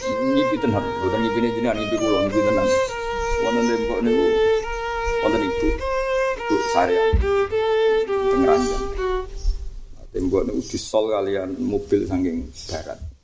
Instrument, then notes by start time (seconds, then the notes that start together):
violin
0.00 C5
0.56 A#4
1.74 D#5
2.00 D5
2.31 C5
2.88 A#4
4.05 A4
4.62 A#4
5.78 C5
6.38 A#4
6.87 A4
7.21 G4
7.50 A4
8.07 G4
8.97 F#4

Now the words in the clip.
Ngipi tenan, mboten ngipine jenengan ngipi kula ngipi tenan. Wonten tembok niku wonten ibu. Bu sarean teng teng, ranjang. Tembok niku disol kalian mobil saking barat.